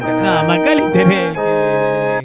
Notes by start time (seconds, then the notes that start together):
0.00 D#4 A#4 G5
0.91 A#3 C#4
1.33 G#3 D#4 C5 G#5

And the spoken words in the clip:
en Canadá? No, McAllister es el que